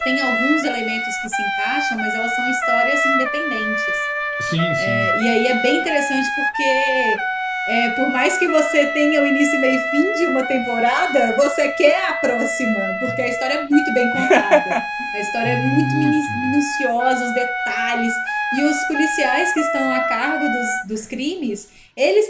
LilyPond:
\new Staff \with { instrumentName = "trumpet" } { \time 4/4 \tempo 4 = 92 e''4 fis''4 g''4 fis''4 | e''4 d''2 e''4 | fis''4 gis''4 a''4 fis''4~ | fis''4 e''2. |
fis''4. e''2~ e''8~ | e''4 fis''4 gis''2~ | gis''2 fis''2 | gis''8 fis''8 gis''4 e''4 fis''4 | }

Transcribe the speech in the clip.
têm alguns elementos que se encaixam, mas elas são histórias independentes. Sim, sim. É, e aí é bem interessante porque é, por mais que você tenha o início, meio e fim de uma temporada, você quer a próxima, porque a história é muito bem contada. A história é muito, muito minuciosa, os detalhes. E os policiais que estão a cargo dos, dos crimes, eles